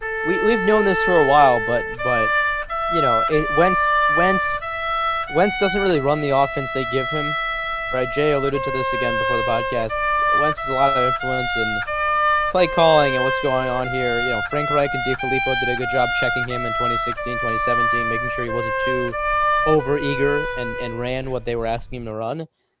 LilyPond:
\new Staff \with { instrumentName = "oboe" } { \time 4/4 \tempo 4 = 91 a'2. d''4 | e''4 d''2 e''4 | fis''4 e''2.~ | e''4 c''2 d''4 |
e''4 f''4 d''4 c''4~ | c''4 f''4 e''8 f''8 g''4 | f''4 e''4 d''2 | c''4 d''4 b'2 | }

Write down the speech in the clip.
we we've known this for a while, but but you know, it, Wentz Wentz Wentz doesn't really run the offense they give him, right? Jay alluded to this again before the podcast. Wentz has a lot of influence in play calling and what's going on here. You know, Frank Reich and DeFilippo did a good job checking him in 2016, 2017, making sure he wasn't too over eager and and ran what they were asking him to run.